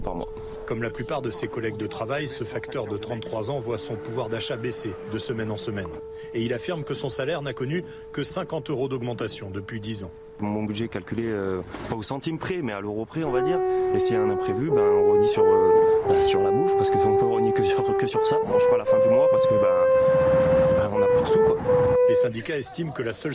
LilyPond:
\new Staff \with { instrumentName = "horn" } { \time 4/4 \tempo 4 = 86 a'1~ | a'1~ | a'1~ | a'1~ |
a'2. fis'4~ | fis'4 gis'4 a'4 g'4~ | g'2 a'8 b'8 c''4~ | c''2 b'8 a'8 b'4 | }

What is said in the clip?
par mois. Comme la plupart de ses collègues de travail, ce facteur de 33 ans voit son pouvoir d'achat baisser de semaine en semaine. Et il affirme que son salaire n'a connu que 50 euros d'augmentation depuis 10 ans. Mon budget est calculé euh, pas au centime près, mais à l'euro près, on va dire. Et s'il y a un imprévu, ben, on renie sur, euh, bah, sur la bouffe, parce qu'on peut renier que sur, que sur ça. On mange pas à la fin du mois parce que ben, ben on n'a plus de sous. Quoi. Les syndicats estiment que la seule